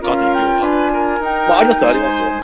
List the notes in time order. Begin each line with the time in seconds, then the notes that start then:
0.00 C#4 F4 A#4 F5
0.33 G5
0.59 D4 B4 G#5
0.93 A#4
1.19 D#4 G5
1.80 G#3 C5 G#5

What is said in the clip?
家電量販店。まあ、ありますよ、ありますよ。